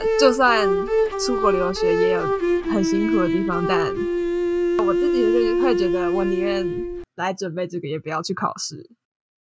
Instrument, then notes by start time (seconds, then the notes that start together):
viola
0.00 A4
0.45 G4
0.87 A4
1.10 G4
1.76 A4
2.19 G4
2.40 F4
2.64 E4
3.51 G4
3.95 F4